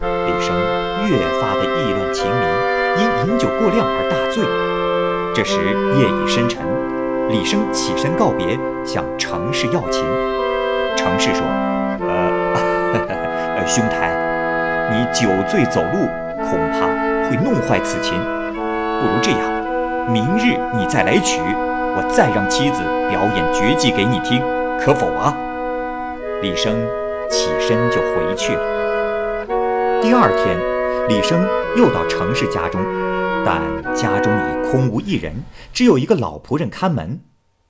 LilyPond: <<
  \new Staff \with { instrumentName = "flute" } { \time 4/4 \tempo 4 = 55 f''4 e''4 f''4 e''4 | d''2 c''2~ | c''8 d''8 e''2 d''4 | e''1~ |
e''4 fis''2.~ | fis''1 | dis''2 e''4 fis''8 e''8 | dis''4 cis''2 b'4 | }
  \new Staff \with { instrumentName = "oboe" } { \time 4/4 c''2 d''4 c''4~ | c''4 b'4 g'2~ | g'4 c''2 a'4 | gis'2. a'4 |
b'4 cis''4 b'2~ | b'1~ | b'4 cis''4 b'4 cis''4~ | cis''8 b'4. ais'4 fis'4 | }
  \new Staff \with { instrumentName = "clarinet" } { \time 4/4 a'4 g'2. | a'4 g'8 f'8 e'2~ | e'8 f'8 g'4 c'4 f'4 | b2. cis'4 |
e'2. dis'4~ | dis'1 | gis'4 fis'4 gis'4 fis'4~ | fis'8 gis'16 a'16 gis'4 fis'8 e'8 dis'4 | }
  \new Staff \with { instrumentName = "bassoon" } { \time 4/4 f4 c'4 b4 c'4 | f4 g4 c2~ | c4 c'8 b8 a8 g8 f4 | e2. a4 |
gis4 a4 b2~ | b1~ | b4 ais4 gis4 ais4 | b4 e4 fis4 b,4 | }
>>